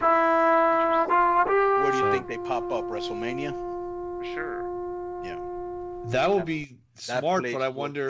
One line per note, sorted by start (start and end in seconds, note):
0.01 1.09 E4
1.09 1.46 F4
1.47 2.21 G4
2.21 6.64 F4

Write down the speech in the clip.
Interesting. Where do you So- think they pop up? WrestleMania? For sure. Yeah. That would be That smart, but I wonder.